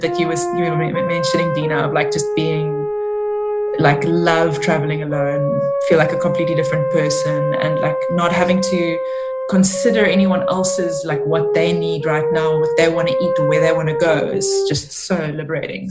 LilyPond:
\new Staff \with { instrumentName = "horn" } { \time 4/4 \tempo 4 = 130 f'2 c''4. ais'8 | gis'1~ | gis'2. cis''4~ | cis''4 c''2.~ |
c''1~ | c''4 cis''2. | gis'2 ais'2 | c''2 ais'8 gis'8 g'4 | }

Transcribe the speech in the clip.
that you was you were mentioning dina of like just being like love traveling alone, feel like a completely different person, and like not having to consider anyone else's like what they need right now, what they want to eat, or where they want to go is just so liberating.